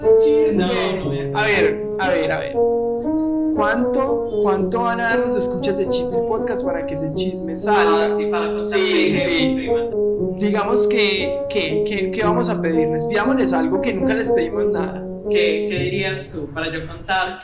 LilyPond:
\new Staff \with { instrumentName = "tuba" } { \time 4/4 \tempo 4 = 118 a4 fis4 cis4 gis4 | cis'4 ais4 dis'4 cis'8 b8 | ais8 gis8 fis4 b4 cis'8 b8 | ais8 b8 cis'4 fis4 gis4~ |
gis2 cis'8 c'8 ais8 gis8 | fis4 gis4 cis'4 gis8 fis8 | f4 ais4 c'4 cis'8 c'8 | ais8 gis8 fis4 gis4 cis4 | }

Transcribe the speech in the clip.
ese chisme. No, no voy a contar. A ver, a ver, a ver. ¿Cuánto, ¿Cuánto van a dar los escuchas de Chipil Podcast para que ese chisme salga? Ah, sí, para Sí, sí. mis primas. Digamos que, que, que, que vamos a pedirles. Pidámosles algo que nunca les pedimos nada. ¿Qué, ¿Qué dirías tú para yo contar